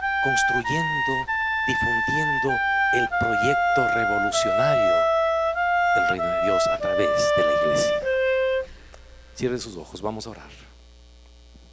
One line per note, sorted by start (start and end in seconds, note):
0.00 0.61 G5
0.63 1.24 A#5
1.26 2.47 A5
2.47 3.09 G5
3.10 4.31 F5
4.31 5.54 E5
5.54 6.15 F5
6.17 6.78 E5
6.79 8.02 D5
8.02 8.63 C5